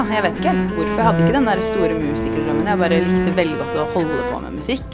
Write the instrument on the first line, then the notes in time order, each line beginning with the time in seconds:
cello
0.00 G#3
0.38 F#3
0.69 G#3
1.01 E3
1.34 A3
2.03 A2
2.67 F#3
3.32 A#3
4.02 B3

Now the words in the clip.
da. Jeg vet ikke helt hvorfor. Jeg hadde ikke den der store musikerdrømmen. Jeg bare likte veldig godt å holde på med musikk.